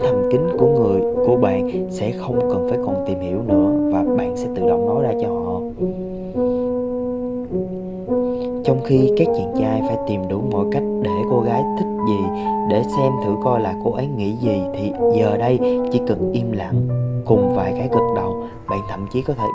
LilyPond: \new Staff \with { instrumentName = "tuba" } { \time 4/4 \tempo 4 = 104 b4 ais4 b4 fis4 | b4 cis'4 d'4 b4 | ais2 fis4 b4~ | b4 fis4 b4 ais8 gis8 |
ais8 c'8 cis'4 gis2~ | gis1~ | gis4 cis'4 ais4 b4 | fis4 b,4 b4 ais4 | }